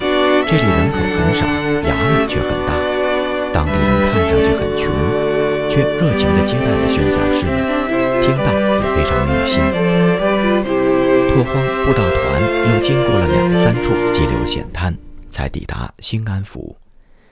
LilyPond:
<<
  \new Staff \with { instrumentName = "violin" } { \time 4/4 \tempo 4 = 131 d''4 e''4 fis''2 | e''4 d''2. | e''4. d''2~ d''8~ | d''1~ |
d''16 e''2 d''4 e''8.~ | e''16 f''8 e''8 d''2 c''8.~ | c''4 e''2 f''4 | d''4 c''8 d''8 ais'2 | }
  \new Staff \with { instrumentName = "violin" } { \time 4/4 fis'4 a'2.~ | a'8 g'8 fis'2. | b'4 a'4 fis'2~ | fis'4~ fis'16 g'2~ g'8.~ |
g'4~ g'16 c''4 b'4 c''8.~ | c''2~ c''16 b'4 g'8.~ | g'4 c''2.~ | c''8 ais'4 a'8 f'2 | }
  \new Staff \with { instrumentName = "viola" } { \time 4/4 d'4 cis'4 d'2 | cis'4 d'2.~ | d'4 cis'4 a2~ | a4~ a16 b4 c'4 d'8.~ |
d'16 c'8 d'8 e'8 f'8 g'4.~ g'16~ | g'16 c'4 a'4 g'8 f'8 e'8.~ | e'4 g'2 f'4~ | f'2 d'2 | }
  \new Staff \with { instrumentName = "cello" } { \time 4/4 b4 a8 g8 fis8 e8 d4 | a4 b2. | g4 a4 d2~ | d4~ d16 g4 a4 b8.~ |
b16 c'4 c4 g4 c'8 b16~ | b16 a8 g8 f4 g4 c8.~ | c4~ c16 c'8. ais4 a4 | ais4 f4 ais,2 | }
>>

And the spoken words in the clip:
这里人口很少，衙门却很大。当地人看上去很穷，却热情地接待了宣教士们，听到也非常用心。拓荒布道团又经过了两三处激流险滩，才抵达兴安府。